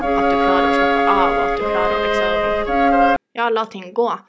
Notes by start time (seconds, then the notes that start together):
0.00 C#4 G#4 C#5 F5
1.60 G#3 C5 D#5
2.65 C#4 C#5 F5
2.91 C5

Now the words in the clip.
at du klarer å slappe av, og at du klarer å liksom Ja, la ting gå.